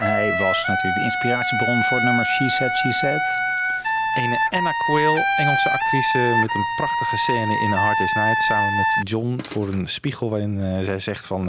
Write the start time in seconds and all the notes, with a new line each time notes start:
0.00 E5
0.63 F#5
3.84 A5
4.52 A#5
5.16 G5
5.80 A5
6.48 A#5
7.75 A5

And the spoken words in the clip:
Hij was natuurlijk de inspiratiebron voor het nummer She Said, She Said. Ene Anna Quayle, Engelse actrice met een prachtige scène in A Hard Day's Night. Samen met John voor een spiegel waarin zij zegt van...